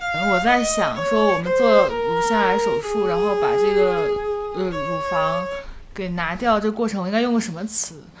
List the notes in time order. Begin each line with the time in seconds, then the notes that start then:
0.00 F5
0.46 D#5
0.95 C#5
1.45 C5
1.89 A#4
2.82 G#4
4.71 C#5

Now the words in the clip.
我在想说，我们做乳腺癌手术，然后把这个呃乳房给拿掉，这过程我应该用个什么词？